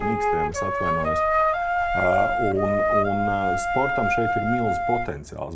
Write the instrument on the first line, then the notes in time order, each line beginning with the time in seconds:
flute
0.00 G#4
0.53 C#5
1.04 D#5
1.53 F5
2.55 D#5
3.04 F5